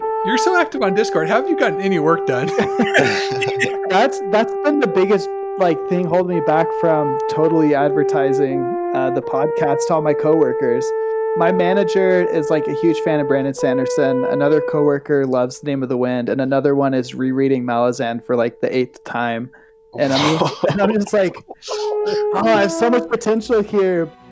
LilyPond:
\new Staff \with { instrumentName = "horn" } { \time 4/4 \tempo 4 = 83 a'4 g'2.~ | g'1~ | g'8. a'2 g'4 f'16~ | f'8. ais'4 a'2~ a'16~ |
a'2~ a'8. b'4~ b'16~ | b'8. a'2.~ a'16~ | a'1~ | a'2 gis'4 e'4 | }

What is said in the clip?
you're so active on Discord. How have you gotten any work done? That's that's been the biggest like thing holding me back from totally advertising uh, the podcast to all my coworkers. My manager is like a huge fan of Brandon Sanderson. Another coworker loves The Name of the Wind, and another one is rereading Malazan for like the eighth time. And I'm and I'm just like, oh, I have so much potential here.